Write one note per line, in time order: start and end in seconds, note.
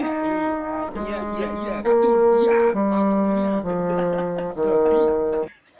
0.00 0.91 D#4
0.95 1.83 G#3
1.83 2.73 A#3
2.73 3.63 G3
3.63 4.54 F3
4.55 5.45 D#3